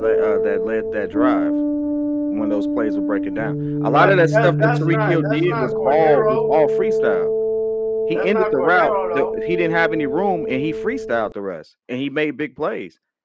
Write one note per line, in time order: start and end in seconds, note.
0.00 1.12 A3
1.12 3.38 D4
3.38 5.64 D3
5.64 11.31 A3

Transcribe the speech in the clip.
led, uh, that led that drive when those plays were breaking down. A lot of that that- stuff that that's Tyreek not- Hill did not was all was all freestyle. He That's ended not the route. Cordarrelle, the- though. he didn't have any room, and he freestyled the rest, and he made big plays.